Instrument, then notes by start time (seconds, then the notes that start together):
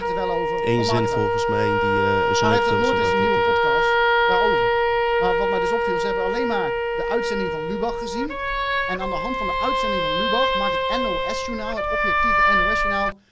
oboe
0.00 A#4
8.29 C#5
9.00 C5
11.76 D5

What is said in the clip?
het er wel over. Eén zin volgens mij in die... eh Maar hij heeft het nooit in zijn nieuwe podcast daarover. Maar wat mij dus opviel, ze hebben alleen maar de uitzending van Lubach gezien. En aan de hand van de uitzending van Lubach maakt het NOS-journaal, het objectieve NOS-journaal,